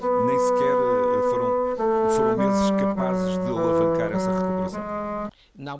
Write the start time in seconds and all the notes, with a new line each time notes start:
0.00 B3
1.77 A3
2.36 G3
2.95 F#3
3.53 E3
4.12 F#3
4.72 G#3